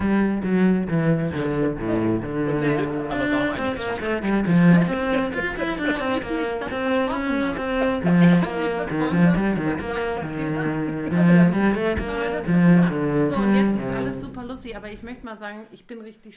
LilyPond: \new Staff \with { instrumentName = "cello" } { \time 4/4 \tempo 4 = 135 g4 fis4 e4 d4 | a,4 d2 d'4 | c'8 ais8 a8 g8 f4 c'4 | f'8 e'8 d'8 c'8 ais4 c'4 |
cis'4 c'4 f4 ais4 | dis8 f8 g8 dis8 ais4 dis4~ | dis4 f4 g8 a8 ais4 | f4 d4 g4 c4 | }